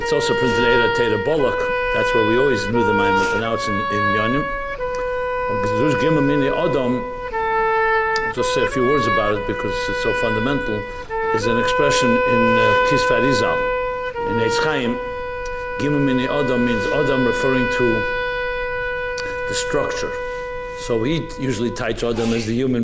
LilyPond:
\new Staff \with { instrumentName = "oboe" } { \time 4/4 \tempo 4 = 88 ais'2 b'2 | ais'4 cis''2 b'4~ | b'2~ b'8. a'4~ a'16~ | a'16 b'8 cis''4 b'2~ b'16~ |
b'16 a'8 b'2.~ b'16~ | b'8. ais'4 b'2~ b'16~ | b'1~ | b'1 | }